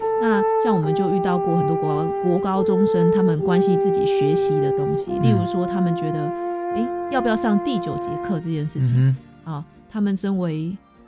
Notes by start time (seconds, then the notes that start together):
0.00 A4
0.83 G4
2.55 A4
3.38 G4
5.06 F4